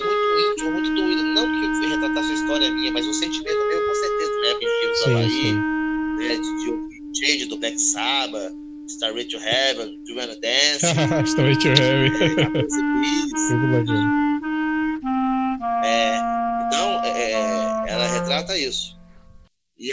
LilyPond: \new Staff \with { instrumentName = "clarinet" } { \time 4/4 \tempo 4 = 104 gis'4 dis'2.~ | dis'2 gis'2 | ais'4 dis'2. | d'1~ |
d'2. dis'4~ | dis'2 d'4 dis'4 | d'4 dis'4 c'4 ais4~ | ais2 a4 f4 | }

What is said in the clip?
muito íntima, muito doída. Não que retratasse a história minha, mas um sentimento meu, com certeza, na época de Giros do Havaí, sim né, de, de ouvir Change do Black Sabbath, Starway to Heaven, Do You Wanna Dance, Starway to Heaven, é, Muito bacana. É, então, é, ela retrata isso. E